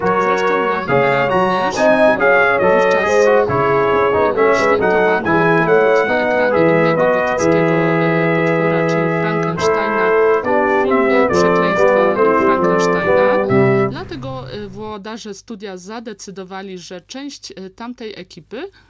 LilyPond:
<<
  \new Staff \with { instrumentName = "trumpet" } { \time 4/4 \tempo 4 = 138 cis''2 f''4 ais''4 | gis''4 f''4 dis''2 | cis''2 e''4 fis''4 | gis''4 fis''2 e''4 |
dis''4 e''2.~ | e''2 c''2 | d''4 e''4 d''2 | c''4 d''2 e''4 | }
  \new Staff \with { instrumentName = "horn" } { \time 4/4 ais'2 cis''2 | dis''4 cis''2 c''4 | gis'2 cis''8 b'8 a'4 | gis'4 cis''4 b'2~ |
b'1~ | b'2 a'2 | g'2 a'4 g'8 f'8 | e'4 a'4 g'2 | }
  \new Staff \with { instrumentName = "trombone" } { \time 4/4 fis'2 gis'4 fis'4 | dis'4 gis'4 a'4 gis'8 fis'8 | e'4. dis'8 cis'4 dis'4 | e'2 dis'4 gis'4 |
fis'4 gis'2.~ | gis'2 e'2 | d'4 c'8 b8 c'4 b4 | c'2 b4 g4 | }
  \new Staff \with { instrumentName = "tuba" } { \time 4/4 fis2 cis4 fis4 | c'4 cis'4 fis4 gis4 | cis4 cis'8 b8 a8 gis8 fis4 | e4 a4 b4 e4 |
b4 e2.~ | e2 a2 | b4 c'4 f4 g4 | a8 g8 f4 g4 c4 | }
>>